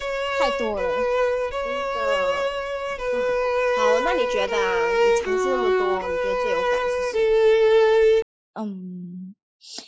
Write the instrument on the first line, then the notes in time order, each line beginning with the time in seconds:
violin
0.00 C#5
0.76 B4
1.51 C#5
2.98 B4
4.47 A#4
5.25 F#4
6.01 B4
7.13 A4